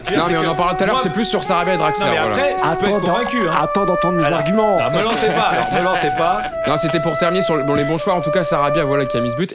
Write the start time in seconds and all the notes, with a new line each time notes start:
0.02 F#4
1.45 G#4
2.15 F#4
2.91 C#5
3.58 D5
4.32 E5
5.10 F#5
6.50 E5
7.97 D5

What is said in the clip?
Je veux dire, Non, c'est mais on que en parlera tout à l'heure, moi- c'est plus sur Sarabia et Draxler. Non, mais voilà. après, tu peux être convaincu. Hein. attends d'entendre mes Alors, arguments. Alors, me lancez pas, alors, me lancez pas. Non, c'était pour terminer sur le- bon, les bons choix. En tout cas, Sarabia, voilà, qui a mis ce but.